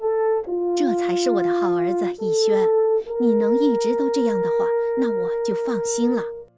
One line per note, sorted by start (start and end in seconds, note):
0.00 0.43 A4
0.46 2.18 F4
2.18 3.04 A4
3.06 6.48 A#4